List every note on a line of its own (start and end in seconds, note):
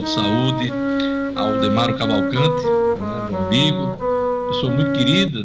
0.00 0.66 D#4
0.67 1.33 C#4
1.34 1.98 C4
1.98 2.31 C#4
2.34 2.62 B3
2.62 2.95 A#3
3.00 3.31 G#3
3.31 3.97 F#3
3.98 4.63 B3
4.63 5.28 C#4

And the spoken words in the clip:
de Saúde, Aldemaro Cavalcante, né, meu amigo, pessoa muito querida